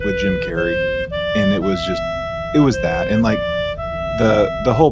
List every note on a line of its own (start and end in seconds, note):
0.00 0.53 B4
0.55 1.09 C5
1.10 1.61 D5
1.61 2.69 E5
2.70 3.24 C5
3.26 3.77 D5
3.77 4.85 E5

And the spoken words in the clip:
with Jim Carrey, and it was just, it was that, and like the the whole